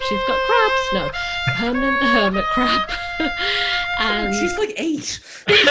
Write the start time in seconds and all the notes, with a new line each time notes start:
0.00 C5
1.12 F5
1.73 C#5
2.33 D#5
2.87 F5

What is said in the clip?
She's got crabs. No, Herman the hermit crab. and She's like eight.